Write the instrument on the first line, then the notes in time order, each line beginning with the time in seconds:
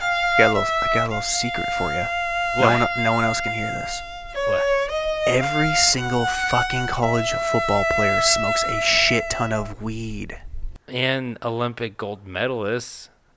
violin
0.00 F5
0.54 E5
1.10 F5
4.35 C#5
4.88 D#5
5.39 F5
5.97 F#5
7.01 E5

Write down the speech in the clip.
I got a little, I got a little secret for you. No What? one, no one else can hear this. What? Every single fucking college football player smokes a shit ton of weed. And Olympic gold medalists.